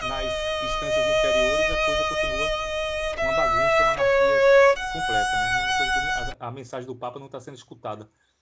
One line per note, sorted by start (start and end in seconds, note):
0.00 3.16 D#5
3.17 3.96 E5
3.97 4.75 C#5
4.75 6.33 F#5